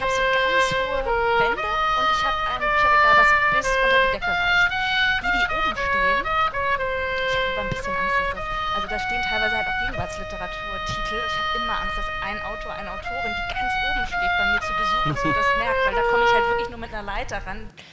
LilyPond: \new Staff \with { instrumentName = "oboe" } { \time 4/4 \tempo 4 = 115 c''2 ais'4 dis''4~ | dis''4 d''2 c''4 | f''4 fis''4 f''8 dis''8 cis''4 | dis''8 cis''8 c''2 cis''4 |
dis''4 fis''2 dis''4~ | dis''1~ | dis''4 f''4 fis''4 f''4 | dis''4 cis''4 c''8 ais'4. | }